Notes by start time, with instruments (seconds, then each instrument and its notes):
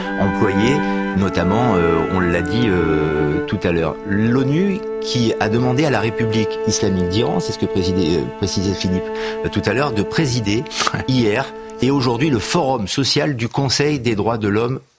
0.00 cello G3, clarinet D4, violin B4, trumpet G5
1.18 cello A3, clarinet C#4, violin A4, trumpet E5
2.33 cello D3, clarinet D4, trumpet F#5
3.48 cello A3, clarinet C#4, trumpet E5